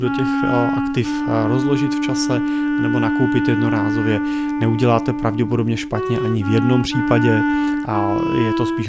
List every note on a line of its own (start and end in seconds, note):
0.00 0.98 C#4
1.00 5.91 D4
5.91 6.37 F#4
6.37 6.86 C#4
6.88 7.86 D4
7.90 8.86 E4